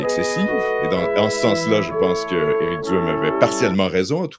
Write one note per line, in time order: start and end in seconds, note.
0.00 0.47 B3
0.00 0.47 G#4
0.00 1.89 B4
0.00 0.94 D#5
0.47 0.96 A3
0.47 0.94 F#4
0.94 1.42 G#3
0.94 2.81 E4
0.94 1.88 E5
1.42 1.89 E3
1.90 3.29 A3
1.90 2.82 A4
1.90 2.83 C#5
2.82 3.74 C#4
2.82 3.74 E4
2.82 3.74 A4
3.29 3.74 G3